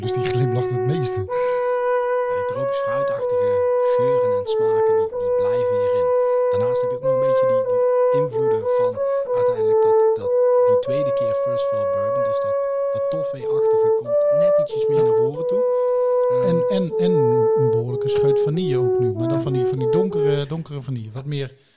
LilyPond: \new Staff \with { instrumentName = "horn" } { \time 4/4 \tempo 4 = 94 fis'2 b'2 | cis''4 b'2 a'4 | b'2. c''4 | b'4 a'8 b'8 cis''8 b'8 a'4 |
b'4 cis''2.~ | cis''4 a'4 d''4 a'4 | b'2~ b'8 a'4. | gis'4 fis'4 e'8 fis'8 a'8 gis'8 | }